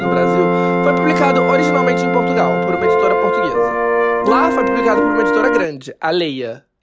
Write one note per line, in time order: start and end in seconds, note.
0.00 2.79 F3
0.00 2.82 C4
0.00 2.82 A4
0.00 3.53 F5
2.79 3.50 A3
2.79 5.64 F4
2.79 3.53 C5
3.53 4.23 A#3
3.53 5.64 A#4
3.53 4.24 D5
4.24 4.94 C4
4.24 4.94 C5
4.94 5.64 D4
4.94 5.64 A#4